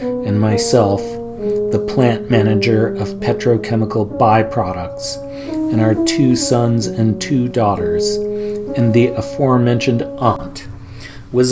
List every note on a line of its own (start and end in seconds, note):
0.00 0.45 B3
0.48 1.37 A#3
1.37 2.28 G#3
2.29 3.18 G3
3.18 4.09 G#3
4.10 5.46 C#4
5.47 5.92 D#4
5.95 6.38 E4
6.38 6.80 C#4
6.80 7.71 F#3
7.75 8.66 G#3
8.67 10.48 C#4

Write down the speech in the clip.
and myself, the plant manager of petrochemical byproducts, and our two sons and two daughters, and the aforementioned aunt, was